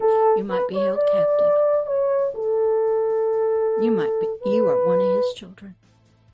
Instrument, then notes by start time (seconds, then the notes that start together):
horn
0.00 A4
0.48 B4
0.72 C#5
0.95 D5
1.86 C#5
2.34 A4
4.41 B4